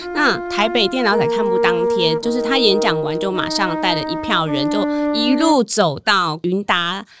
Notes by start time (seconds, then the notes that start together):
0.00 F4
1.10 A#3
2.21 D#3
3.32 D#4
4.45 D4